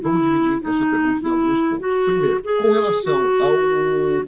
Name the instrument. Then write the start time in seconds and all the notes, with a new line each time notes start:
clarinet
0.00 E4
0.61 D#4
1.20 E4
1.79 F#4
2.44 G#4
3.02 F#4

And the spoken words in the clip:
vamos dividir essa pergunta em alguns pontos. Primeiro, com relação ao